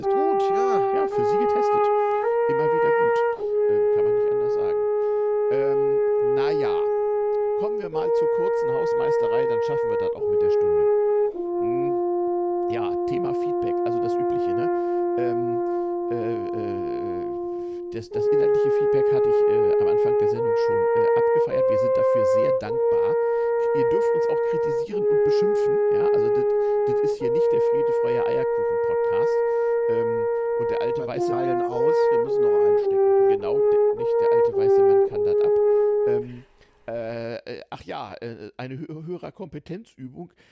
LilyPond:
\new Staff \with { instrumentName = "horn" } { \time 4/4 \tempo 4 = 53 g'4 gis'4 ais'4 gis'4~ | gis'2. ais'4~ | ais'4 gis'4 f'2~ | f'1 |
gis'2 ais'4 c''4 | ais'2 gis'2 | ais'2.~ ais'8 f'8 | ais'8 gis'8 g'8 gis'8 ais'8 g'8 gis'4 | }